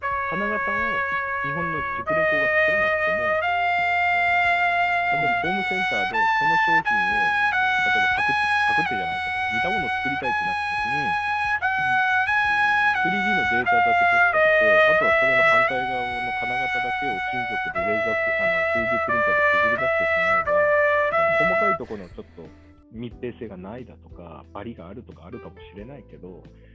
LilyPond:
\new Staff \with { instrumentName = "trumpet" } { \time 4/4 \tempo 4 = 88 cis''2. dis''4~ | dis''4 f''2. | fis''4 a''4 gis''4 fis''4 | gis''4 fis''2 gis''4~ |
gis''4 fis''4 gis''4 fis''4 | f''4 dis''4 e''4 fis''4~ | fis''2 e''2 | d''4 e''4 d''4 e''4 | }